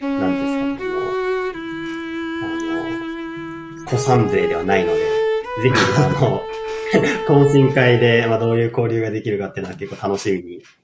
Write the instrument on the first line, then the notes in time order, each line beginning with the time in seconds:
violin
0.00 C#4
0.78 F#4
1.53 E4
3.89 G#4
4.66 A4
5.44 B4
6.24 A4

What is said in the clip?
なんていうんですかね、あの、あの、古参勢ではないので、ぜひ、あの、懇親会で、まあ、どういう交流ができるかっていうのは結構楽しみに